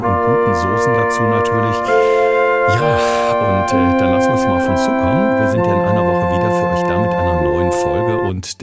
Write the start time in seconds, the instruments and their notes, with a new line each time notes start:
0.00 tuba A#3, trombone F4, horn A#4, trumpet D5
1.84 tuba A3, horn C5, trumpet F5
2.77 tuba A#3, horn D5, trumpet G5
3.69 tuba C4, horn C5
4.65 trombone E4
5.52 tuba F3, trombone F4, trumpet A5
7.38 tuba F4